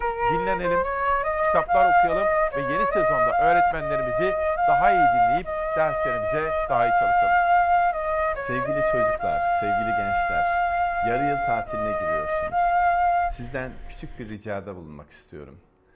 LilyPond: \new Staff \with { instrumentName = "flute" } { \time 4/4 \tempo 4 = 144 ais'4. c''8 cis''4 dis''4 | f''4 dis''4 cis''4 dis''4 | f''4 dis''2 f''4~ | f''4 dis''2. |
f''2. dis''4 | cis''8. dis''4~ dis''16 f''2~ | f''1 | dis''2 f''2 | }